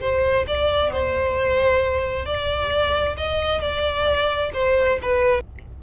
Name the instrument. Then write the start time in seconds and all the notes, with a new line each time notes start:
violin
0.00 C5
0.47 D5
0.92 C5
2.25 D5
3.17 D#5
3.60 D5
4.53 C5
5.02 B4